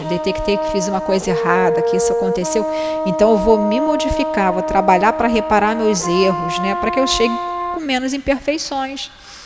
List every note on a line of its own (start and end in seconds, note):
0.00 1.20 D#4
1.22 2.39 A#3
2.39 5.99 D#4
6.01 7.79 F4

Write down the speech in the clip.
Detectei que fiz uma coisa errada, que isso aconteceu. Então, eu vou me modificar, vou trabalhar para reparar meus erros, né? para que eu chegue com menos imperfeições.